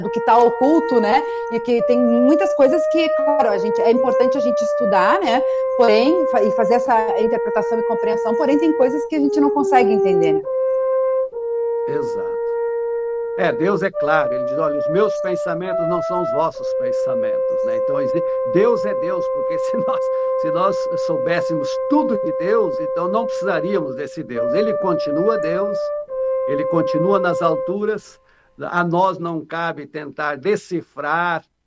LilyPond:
\new Staff \with { instrumentName = "horn" } { \time 4/4 \tempo 4 = 69 ais'2 d''4 dis''4 | ais'8 c''8 d''4 c''2 | ais'2~ ais'8 gis'8 g'4 | c''4 ais'2. |
d''2 e''4 c''4~ | c''1~ | c''1 | d''2 c''2 | }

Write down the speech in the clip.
Do que está oculto, né? E que tem muitas coisas que, claro, a gente é importante a gente estudar, né? Porém, e fazer essa interpretação e compreensão, porém tem coisas que a gente não consegue entender, né? Exato. É, Deus é claro, ele diz: olha, os meus pensamentos não são os vossos pensamentos. Né? Então, Deus é Deus, porque se nós, se nós soubéssemos tudo de Deus, então não precisaríamos desse Deus. Ele continua Deus, ele continua nas alturas, a nós não cabe tentar decifrar